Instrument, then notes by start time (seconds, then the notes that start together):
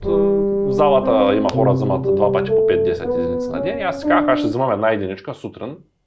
tuba
0.03 G3
1.02 C4
1.52 C3
2.03 G3
2.47 A3
3.03 B3
3.53 C#4
4.02 D4